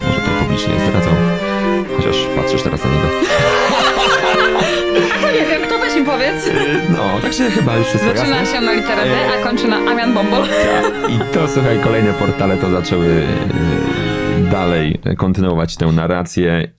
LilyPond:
<<
  \new Staff \with { instrumentName = "violin" } { \time 4/4 \tempo 4 = 129 f''4 dis''4 d''2 | c''2 dis''4 f''4 | dis''2 d''4 dis''4 | f''4 g''2~ g''8 ais''8~ |
ais''8 gis''4 fis''4 f''4 dis''8~ | dis''8 ais'4 dis''4 c''4 f''8~ | f''1~ | f''4 fis''2 f''4 | }
  \new Staff \with { instrumentName = "violin" } { \time 4/4 c''8 b'8 c''2 b'4 | g'2 c''4 d''4 | c''2 ais'2~ | ais'1~ |
ais'8 c''4 ais'4 gis'8 ais'8 c''8~ | c''8 f'4 ais'4 gis'4.~ | gis'1~ | gis'4 ais'4 gis'2 | }
  \new Staff \with { instrumentName = "viola" } { \time 4/4 c'8 d'8 dis'4 gis'4 g'8 f'8 | dis'2 g'4 gis'4 | g'4 fis'4 f'4 dis'4~ | dis'8 d'8 dis'2.~ |
dis'4. cis'8 dis'8 f'8 g'8 gis'8~ | gis'8 d'4 dis'2 cis'8~ | cis'2.~ cis'8 dis'8 | f'8 dis'8 cis'4 dis'4 cis'4 | }
  \new Staff \with { instrumentName = "cello" } { \time 4/4 gis4. g8 f4 g4 | c2 c'4 b4 | c'8 ais8 a4 ais8 gis8 g8 dis8 | ais4 dis2 dis'4 |
d'8 c'8 gis8 ais8 c'8 cis'4 gis8~ | gis4. g4 gis4 cis8~ | cis1 | cis'8 c'8 ais4 c'4 cis'4 | }
>>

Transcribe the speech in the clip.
może tutaj publicznie zdradzał, chociaż patrzysz teraz na niego. Weź mi powiedz. Yy, No, także chyba już wszystko Zaczyna jasne. się na literę D, E, a kończy na Amian Bombol. A, I to, słuchaj, kolejne portale to zaczęły yy, dalej kontynuować tę narrację